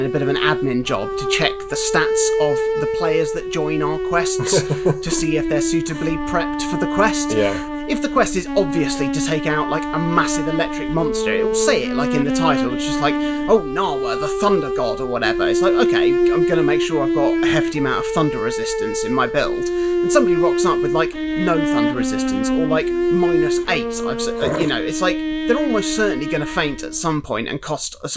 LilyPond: \new Staff \with { instrumentName = "viola" } { \time 4/4 \tempo 4 = 71 fis'4 g'4 a'2 | fis'2 e'4 d'4~ | d'2 cis'4 d'4~ | d'4 a4 b8 c'8 d'4 |
g'2 f'2 | e'4 a'2 f'4~ | f'4 dis'8 d'8 c'4 f'4 | ais4 dis'2. | }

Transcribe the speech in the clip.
in a bit of an admin job to check the stats of the players that join our quests to see if they're suitably prepped for the quest. Yeah if the quest is obviously to take out like a massive electric monster, it will say it like in the title. It's just like, oh, Narwa, the thunder god, or whatever. It's like, okay, I'm going to make sure I've got a hefty amount of thunder resistance in my build. And somebody rocks up with like no thunder resistance or like minus eight. I've, uh, you know, it's like they're almost certainly going to faint at some point and cost us